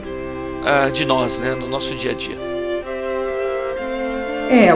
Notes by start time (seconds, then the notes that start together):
0.00 C3 E4 G4 C5
2.36 F4 D5
2.81 C4 G4 C5 E5
3.29 A#3
3.76 A3 C4 F5
4.26 D4